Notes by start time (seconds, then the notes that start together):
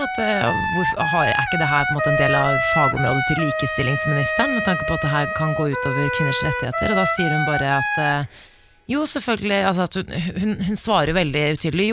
0.00 F#5
0.45 A5
0.98 G#5
1.47 F#5
1.97 D#5
2.44 E5
2.96 F#5
3.38 D#5
5.71 B4
6.72 E5
7.16 F#5
7.69 G#5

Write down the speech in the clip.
At, eh, hvor, har, er ikke det her på en en del av fagområdet til likestillingsministeren, med tanke på at det her kan gå utover kvinners rettigheter? Og da sier hun bare at eh, jo, selvfølgelig altså hun, hun, hun svarer veldig utydelig.